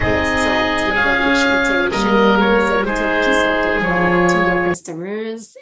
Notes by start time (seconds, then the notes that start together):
0.00 C4 D#4 G#4 D#5
0.95 C#4 F5
1.90 G3 A#3 A#4 D#5
2.39 C#5
2.85 G#3 D#4 G#4 C5
3.80 F3 F4 C#5